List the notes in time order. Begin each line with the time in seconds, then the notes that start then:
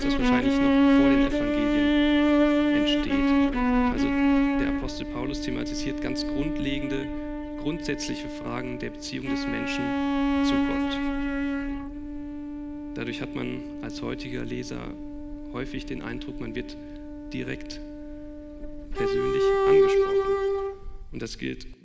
0.00 C#4
0.20 B3
0.41 C#4
1.31 D4
3.08 C#4
3.53 B3
3.96 C#4
4.84 D4
9.24 C#4
11.88 D4
18.95 G4